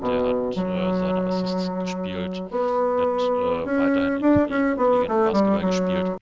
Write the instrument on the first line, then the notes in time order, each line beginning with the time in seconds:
bassoon
0.00 B2
0.55 F#3
2.50 B3
3.64 C#4
4.20 D4
4.49 C#4
4.76 B3
5.08 A3
5.32 G3
5.61 F#3